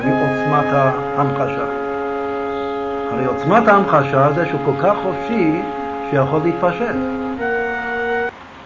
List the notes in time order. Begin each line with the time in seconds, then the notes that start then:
0.00 C4 G#4 D#5 G#5
0.91 C#4 C#5 F5
6.92 C4
7.37 A#3 A#4 F#5